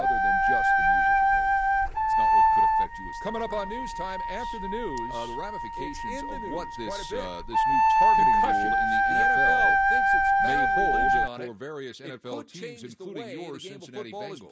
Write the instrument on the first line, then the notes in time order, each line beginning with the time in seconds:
flute
0.00 G5
1.94 A5
2.84 A#5
7.53 A5
8.46 G5